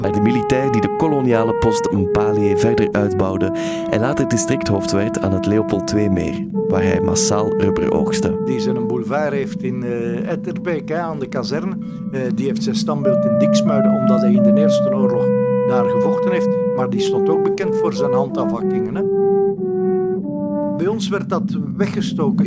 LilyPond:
\new Staff \with { instrumentName = "horn" } { \time 4/4 \tempo 4 = 92 gis'2 ais'4 gis'4~ | gis'8 fis'8 e'2.~ | e'2 a'2~ | a'2 b'2~ |
b'1 | d''4 e''4 d''4 b'4~ | b'2 g'4 a'8 b'8 | e'8 fis'8 g'4 fis'4 d'4 | }